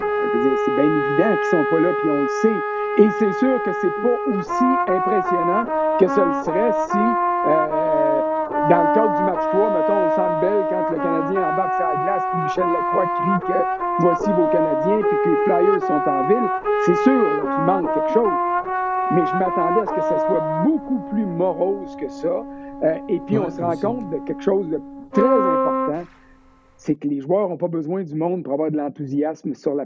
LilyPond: \new Staff \with { instrumentName = "trombone" } { \time 4/4 \tempo 4 = 74 gis'1~ | gis'4. f'8 fis'8 f'8 dis'8 cis'8 | dis'8 f'4 dis'4 d'4 dis'8~ | dis'4. cis'8 fis'4. f'8~ |
f'8 fis'8 f'8 dis'4 gis'4 fis'8~ | fis'8 gis'4 cis'8 dis'8 f'8 fis'4 | f'8 dis'4 cis'2~ cis'8~ | cis'2. c'4 | }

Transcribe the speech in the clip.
je veux dire, c'est bien évident qu'ils ne sont pas là, puis on le sait. Et c'est sûr que ce n'est pas aussi impressionnant que ce le serait si dans le cadre du match 3, mettons au Centre Bell, quand le Canadien embarque sur la glace, puis Michel Lacroix crie que voici vos Canadiens, puis que les Flyers sont en ville, c'est sûr qu'il manque quelque chose. Mais je m'attendais à ce que ça soit beaucoup plus morose que ça. Euh, et puis, on se rend compte de quelque chose de très important, c'est que les joueurs n'ont pas besoin du monde pour avoir de l'enthousiasme sur la